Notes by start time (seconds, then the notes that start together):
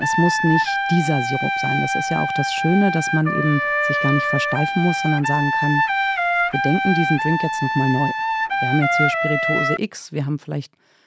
0.00 A5
0.65 G5
3.25 D5
4.54 G5
5.23 A5
5.88 G5
6.17 F5
6.52 G5
7.17 A5
8.50 G5
8.81 F5
9.12 E5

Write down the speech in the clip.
Es muss nicht dieser Sirup sein. Das ist ja auch das Schöne, dass man eben sich gar nicht versteifen muss, sondern sagen kann, wir denken diesen Drink jetzt nochmal neu. Wir haben jetzt hier Spirituose X, wir haben vielleicht